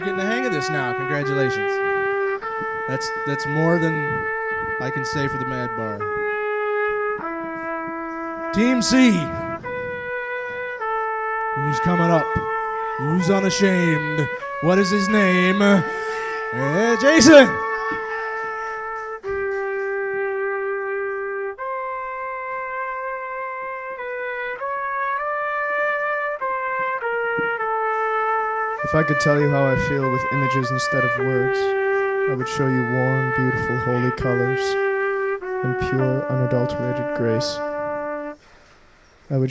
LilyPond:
\new Staff \with { instrumentName = "trumpet" } { \time 4/4 \tempo 4 = 50 fis'4 g'4 a'2~ | a'4 gis'4 e'2 | b'4 a'2 b'4 | cis''4 a'2. |
g'2 c''2 | b'8 cis''8 d''4 c''8 ais'8 a'4 | d''8 b'8 c''8 d''8 g'4 a'4~ | a'8 g'4 fis'8 d'2 | }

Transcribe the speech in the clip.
getting the hang of this now. Congratulations. That's that's more than I can say for the Mad Bar. Team C. Who's coming up? Who's unashamed? What is his name? Eh, Jason. If I could tell you how I feel with images instead of words, I would show you warm, beautiful, holy colors and pure, unadulterated grace. I would